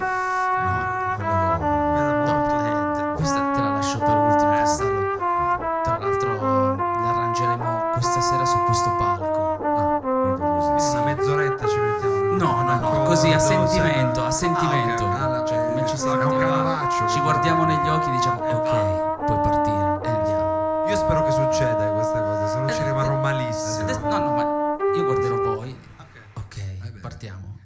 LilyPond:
\new Staff \with { instrumentName = "trombone" } { \time 4/4 \tempo 4 = 75 fis'4. e'8 d'2 | cis'4 d'4 g'8 f'8 e'8 g'8 | c'8 f'4 e'8 f'4. dis'8 | d'8 c'8 d'4 g'8 gis'8 g'8 f'8 |
dis'2 f'4 dis'4 | c'4 f'2 dis'4 | d'4 dis'2.~ | dis'2 d'4 g'4 | }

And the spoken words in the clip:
Figurati. quella dopo. Quella molto dopo. questa te la lascio per ultimo, Cristallo. Vabbè. Tra l'altro l'arrangeremo questa sera su questo palco. Ah, proprio così. Quindi una mezz'oretta ci mettiamo. No, no, no, così a sempre. sentimento, a sentimento. Ah, ok. Ah, la- Cioè, eh, come ci è sentiamo? un canovaccio. Ci guardiamo poi- negli occhi e diciamo Eh, ok, va. puoi partire e andiamo. Io spero che succeda eh, questa cosa, se no ci Eh, rimarrò eh, malissimo. Adesso- no, no, ma io guarderò voi e dirò Ok. ok, partiamo.